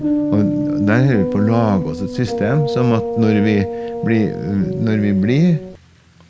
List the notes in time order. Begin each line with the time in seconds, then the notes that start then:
0.00 D4
1.10 B3
2.27 A#3
4.59 F#3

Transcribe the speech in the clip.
Og der er vi på å lage oss et system som at når vi blir, når vi blir